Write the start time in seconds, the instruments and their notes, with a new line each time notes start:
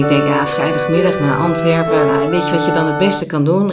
0.00 tuba D4, trombone F#4, clarinet A4 D5
0.45 tuba B3, clarinet B4
0.93 tuba G3, trombone G4
1.15 tuba F#3
1.38 tuba E3, clarinet E5
1.83 tuba A3, trombone C#4, clarinet A4
2.30 tuba D3, trombone D4, clarinet F#5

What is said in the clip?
Ik denk, ja, vrijdagmiddag naar Antwerpen. Nou, weet je wat je dan het beste kan doen?